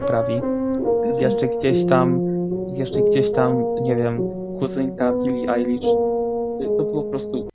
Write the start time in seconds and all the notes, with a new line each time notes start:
0.00 C#4
0.41 C4
0.84 A#3
1.69 F3
2.50 F#3
2.93 G#3
3.33 A#3
4.17 F#3
4.98 B3
5.83 A#3
6.63 G#3